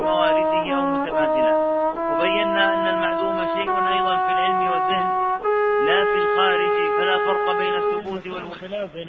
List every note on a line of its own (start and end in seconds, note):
0.00 0.65 D#4
0.65 1.09 C#4
1.10 1.94 D#4
1.94 3.66 E4
3.66 5.40 F#4
5.43 8.04 G#4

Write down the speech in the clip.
موارده أو متماثلا. وبينا أن المعدوم شيء أيضا في العلم والذهن لا في الخارج فلا فرق بين الثبوت والوجود. الخلاف بين